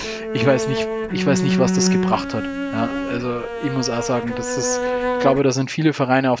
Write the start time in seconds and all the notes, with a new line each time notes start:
0.01 A3
1.09 F#3
2.13 C#4
3.20 A#3
4.28 B3